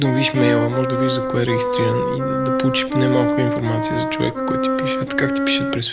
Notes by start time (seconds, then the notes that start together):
0.03 D#4
0.34 D4
0.70 C4
1.46 B3
2.17 C4
2.89 D4
3.63 D#4
4.33 C4
5.06 C#4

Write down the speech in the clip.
да му видиш мейла, може да видиш за кое е регистриран и да, да получиш поне малко информация за човека, който ти пише. А така ти пишат през